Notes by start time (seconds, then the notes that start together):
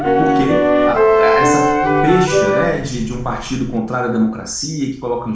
0.00 A#3 C#4 F#4 F#5
0.48 B3 D4 D5
0.93 A3 A4 C5 E5
1.37 D4 F#5
1.81 D3 G4 B4
2.06 F#4 A4
2.26 G3 G4 B4 D5